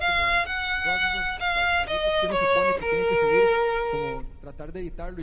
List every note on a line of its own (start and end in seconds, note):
0.00 0.45 F5
0.45 1.38 F#5
1.39 1.86 F5
1.87 2.31 D#5
2.31 2.77 C#5
2.81 4.20 A#4